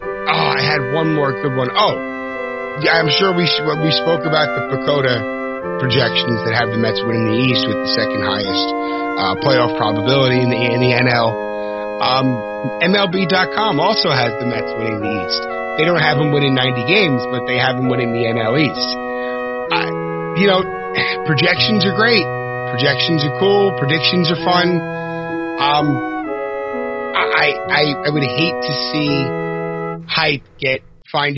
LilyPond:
<<
  \new Staff \with { instrumentName = "trumpet" } { \time 4/4 \tempo 4 = 64 d''2 e''4 f''4 | g''8 f''8 e''4 d''2 | dis''4 f''4 g''2 | gis''2 e''2 |
fis''8 e''8 dis''2 e''4 | dis''4 cis''2 dis''4~ | dis''2 gis''4. fis''8 | e''2 dis''4 e''4 | }
  \new Staff \with { instrumentName = "horn" } { \time 4/4 b'2 c''2 | d''4 c''2 b'4 | c''4 ais'2 c''4~ | c''2 gis'4 cis''4~ |
cis''4 b'2 cis''4 | b'2 ais'4 b'4~ | b'1 | cis''2 b'2 | }
  \new Staff \with { instrumentName = "trombone" } { \time 4/4 g'2. a'4 | g'2 a'4 g'4~ | g'4 f'4 dis'2~ | dis'2 cis'4 gis'4 |
fis'1~ | fis'4 gis'4 fis'2~ | fis'2 e'4. fis'8 | gis'4 fis'2 gis'4 | }
  \new Staff \with { instrumentName = "tuba" } { \time 4/4 g2 c'8 b8 a4 | b4 c'4 f4 g4 | c'4 d'4 dis'8 d'8 c'8 ais8 | gis2 cis'4. b8 |
ais4 b2 ais4 | b4 e4 fis4 b,4~ | b,2 e4 e'8 dis'8 | cis'8 b8 a8 fis8 b4 e4 | }
>>